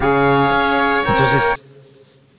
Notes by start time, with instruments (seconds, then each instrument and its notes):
0.00 cello C#3, saxophone G#4, oboe C#5, clarinet F5
0.51 cello C#4
1.04 cello C4, saxophone A#4, clarinet G5
1.32 cello A#3